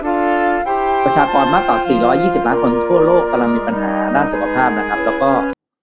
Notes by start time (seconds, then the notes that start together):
0.00 D4 F4 A4 F5
0.64 E4 G4 C5 G5
1.26 F4 A5
1.56 G5
1.84 F3 F5
2.48 A#3 A#4 D5
3.39 G#3
3.69 G3 D#4 D#5
4.30 G#3 G#4 B4
4.60 A#4
4.90 C#3 E4 B4
5.24 C#4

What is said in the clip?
ประชากรมากกว่า 420 ล้านคนทั่วโลกกำลังมีปัญหาด้านสุขภาพนะครับ แล้วก็